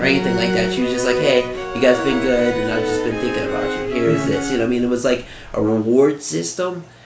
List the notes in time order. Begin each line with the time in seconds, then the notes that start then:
0.00 F#3 F#4 A#4 F#5
0.75 B3 B4 D#5
1.53 A#3 C#5 F#5
1.96 E4
2.32 B3 D#4 B4
2.73 A4
3.10 C4 G#4 G#5
3.47 F#5
3.90 C#4 E5
4.30 F#5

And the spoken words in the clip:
or anything like that. She was just like, "Hey, you guys been good, and I've just been thinking about you. Here's this." You know, what I mean, it was like a reward system,